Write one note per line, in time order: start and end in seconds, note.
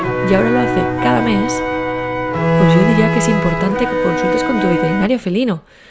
0.00 2.33 B2
0.00 2.34 D#4
0.00 0.92 F#4
0.00 0.94 B4
0.95 5.07 B4
0.95 2.33 F#5
2.33 3.69 E3
2.33 3.71 G#4
2.33 3.71 E5
3.69 5.07 B3
3.69 5.07 D#4
3.69 5.07 F#5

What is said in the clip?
y ahora lo hace cada mes, pues yo diría que es importante que consultes con tu veterinario felino.